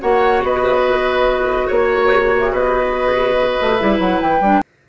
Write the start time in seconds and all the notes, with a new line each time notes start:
0.00 A#3 F#4 C#5 F#5
0.42 B3 B4 D#5
1.67 A#3 C#5
2.52 B3 B4 D#5
3.61 A3
3.77 G3 E4 E5
3.99 F#3 F#5
4.21 E3 G5
4.40 G3 D4